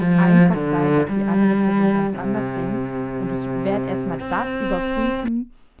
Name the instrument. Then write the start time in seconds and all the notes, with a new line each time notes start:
cello
0.00 F3
0.54 D3
1.08 G3
2.13 C3
4.20 C4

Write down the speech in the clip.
einfach sein, dass die andere Person ganz anders denkt und ich werde erstmal das überprüfen,